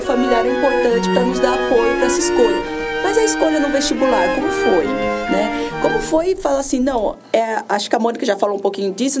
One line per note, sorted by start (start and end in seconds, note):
0.00 0.45 A#3
0.00 0.66 F#4
0.00 0.46 C#5
0.00 0.47 F#5
0.46 0.90 B3
0.46 0.89 B4
0.46 0.89 G#5
0.67 0.89 F4
0.89 1.34 F#3
0.89 1.75 F#4
0.89 1.32 A#4
0.89 1.33 A#5
1.32 1.77 B3
1.32 1.75 D#5
1.32 2.19 G#5
1.75 2.19 C#4
1.75 2.63 F4
1.75 1.97 C#5
1.99 2.19 B4
2.19 2.63 D4
2.19 3.95 A#4
2.19 2.63 A#5
2.64 5.26 D#4
2.64 3.50 D#4
2.64 3.95 G5
3.50 3.94 D4
3.95 4.38 C4
3.95 4.39 C5
3.95 4.42 G#5
4.38 4.82 A#3
4.38 4.83 G4
4.38 4.83 G5
4.83 5.27 G#3
4.83 5.27 C5
4.83 5.70 F5
5.27 5.70 A#3
5.27 5.69 D4
5.27 6.14 A#4
5.69 6.14 D#3
5.69 6.13 A#3
5.69 6.15 G5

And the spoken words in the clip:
familiar é importante para nos dar apoio para essa escolha. Mas a escolha no vestibular, como foi, né? Como foi falar assim, não, é, acho que a Mônica já falou um pouquinho disso,